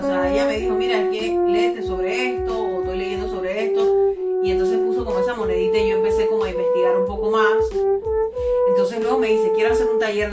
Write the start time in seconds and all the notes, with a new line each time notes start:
0.00 C#4
0.59 F#4
1.19 F4
1.76 F#4
3.57 G4
4.15 F#4
5.04 B4
5.36 A4
6.51 B4
7.14 A4
7.71 G4
8.02 A4
8.32 B4
8.93 A4